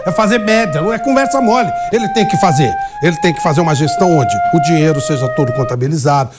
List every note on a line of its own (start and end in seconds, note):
0.00 0.95 D#5
0.97 1.92 F5
1.94 2.89 G5
2.89 3.84 G#5
3.85 4.79 F5
4.79 5.74 D#5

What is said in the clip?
É fazer média, não é conversa mole. Ele tem que fazer. Ele tem que fazer uma gestão onde o dinheiro seja todo contabilizado.